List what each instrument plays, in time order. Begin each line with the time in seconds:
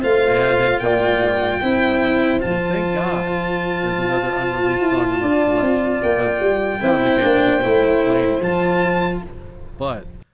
0.00 tuba A3, cello F4, horn C5, violin F5
0.79 tuba A#3, horn D5, violin G5
1.61 tuba C4, cello E4, horn C5
2.39 tuba F3, cello F4, violin A5
4.03 tuba F4
4.80 tuba E4
5.20 tuba D4, horn D5
5.61 tuba C4
6.02 tuba A#3, violin G5
6.40 tuba G3
6.80 tuba C4, cello E4, horn C5
7.20 tuba A#3, cello D4
7.61 tuba A3, cello E4
8.39 tuba F3, cello F4, violin A5